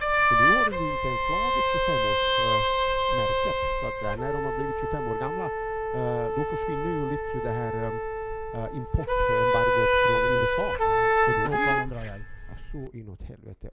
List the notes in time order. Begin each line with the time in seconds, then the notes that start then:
0.00 D5
0.71 C5
4.17 A4
9.07 B4
10.79 A4
11.51 G#4